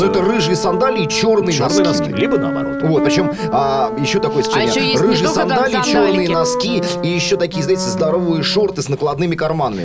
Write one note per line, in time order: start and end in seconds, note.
0.00 1.67 A3
1.67 2.09 D4
2.10 2.93 C#4
2.93 3.35 D4
3.36 5.83 A3
5.83 6.24 D4
6.27 6.64 B3
6.64 7.47 F3
7.52 8.77 F#3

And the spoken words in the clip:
Ну, это рыжие сандалии и черные, черные носки. носки. Либо наоборот. Вот, причем а, еще такое сочетание. еще есть рыжие там сандалии, черные носки и еще такие, знаете, здоровые шорты с накладными карманами.